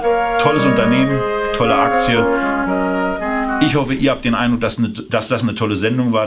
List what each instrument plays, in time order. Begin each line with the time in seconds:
0.00 bassoon A#3, clarinet A#4, oboe C#5, flute F5
0.55 bassoon G3, flute D#5
1.06 bassoon G#3, clarinet G#4, oboe C5
1.61 bassoon C#4, oboe C#5, flute F5
1.89 bassoon C4
2.12 bassoon A#3, clarinet C#4, oboe F4, flute C#5
2.41 bassoon G#3
2.65 bassoon F#3, oboe A#4, flute D#5
3.19 bassoon G#3, clarinet C4, oboe G#4
3.47 oboe F#4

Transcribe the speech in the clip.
Tolles Unternehmen, tolle Aktie. Ich hoffe, ihr habt den Eindruck, dass, eine, dass das eine tolle Sendung war.